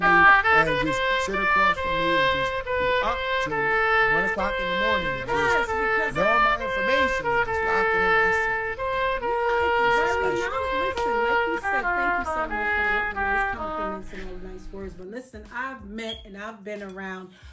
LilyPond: \new Staff \with { instrumentName = "oboe" } { \time 4/4 \tempo 4 = 137 g'4 a'8 b'8 c''4 d''4 | c''2 b'4 c''4 | a'2 c''2 | ais'4 a'4 d''4 c''4~ |
c''8 ais'8 a'2. | c''4 ais'2. | c''4 ais'4. g'8 f'4 | dis'8 gis'4. g'4 dis'4 | }